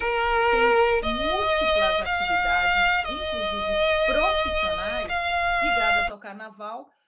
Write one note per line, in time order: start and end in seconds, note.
0.00 1.02 A#4
1.02 2.04 D#5
2.05 3.04 F5
3.04 5.08 D#5
5.08 6.10 F5